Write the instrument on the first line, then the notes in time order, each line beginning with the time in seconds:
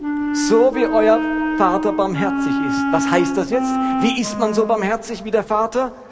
clarinet
0.00 D4
0.70 D#4
2.11 C#4
3.48 C4
4.18 G#3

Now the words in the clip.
so wie euer Vater barmherzig ist. Was heißt das jetzt? Wie ist man so barmherzig wie der Vater?